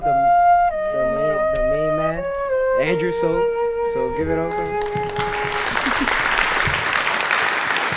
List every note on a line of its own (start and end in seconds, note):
0.00 0.70 F5
0.70 2.13 D#5
2.14 2.49 C#5
2.49 2.85 C5
2.85 4.25 A#4
4.25 5.68 G#4